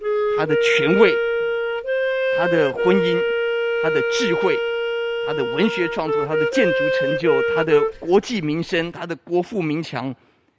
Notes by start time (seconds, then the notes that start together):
0.00 G#4
0.45 A#4
1.84 C5
2.75 A#4
6.04 A4
6.28 A#4
6.51 C5
7.22 A#4
7.67 A4